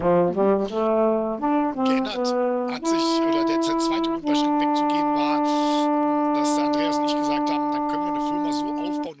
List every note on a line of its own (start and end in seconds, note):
0.00 0.34 F3
0.34 0.68 G3
0.69 1.39 A3
1.39 1.73 D4
1.73 2.08 C4
2.11 2.79 B3
2.79 4.18 E4
4.19 9.07 D4